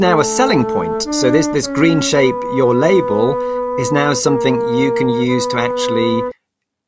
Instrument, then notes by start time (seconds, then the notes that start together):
bassoon
0.00 A3
1.04 D4
1.61 C#4
2.11 B3
4.23 A#3
5.26 B3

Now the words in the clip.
now a selling point. So this, this green shape, your label is now something you can use to actually